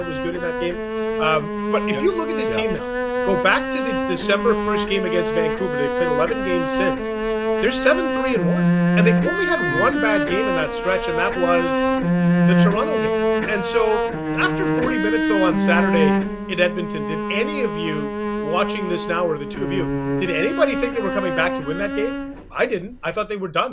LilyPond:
\new Staff \with { instrumentName = "cello" } { \time 4/4 \tempo 4 = 86 c'8 b8 a4 gis4 a4 | b4 c'4 gis4 a4 | b4 c'4 a4 c'4 | f4~ f16 f'4 d'8 c'8 ais8.~ |
ais16 c'4 f4 a4 ais8.~ | ais16 dis4 dis'4 g4 gis8.~ | gis1 | cis4 cis'4 c'4 cis'4 | }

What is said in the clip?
it was good in that game. Um, but if yep. you look at this yep. team now, go back to the December 1st game against Vancouver. They've played 11 games since. They're 7 3 and 1. And they've only had mm. one bad game in that stretch, and that was the Toronto game. And so after 40 minutes, though, on Saturday in Edmonton, did any of you watching this now, or the two of you, did anybody think they were coming back to win that game? I didn't. I thought they were done.